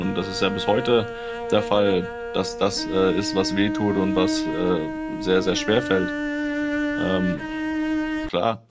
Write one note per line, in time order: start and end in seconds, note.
0.00 2.76 A#3
2.76 5.53 D#4
5.53 7.38 D4
7.38 8.29 D#4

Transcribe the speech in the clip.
Und das ist ja bis heute der Fall, dass das äh, ist, was weh tut und was äh, sehr, sehr schwer fällt. Ähm, klar.